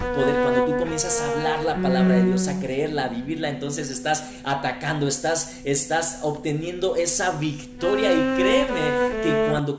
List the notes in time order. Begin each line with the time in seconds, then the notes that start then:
0.00 B3
0.87 A#3
1.75 F#3
2.62 B3
7.83 C4
8.68 B3
9.11 A3